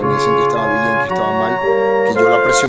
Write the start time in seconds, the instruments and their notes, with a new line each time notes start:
0.00 tuba C#3, trombone F4, horn G#4, trumpet C#5
0.54 horn C#5, trumpet G#5
1.07 tuba F#3, trombone F#4, trumpet A#5
1.61 tuba G3, trombone A#3
2.14 tuba A3, trombone F4, horn C5, trumpet F5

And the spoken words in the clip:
y me dicen que estaba bien, que estaba mal, que yo lo aprecio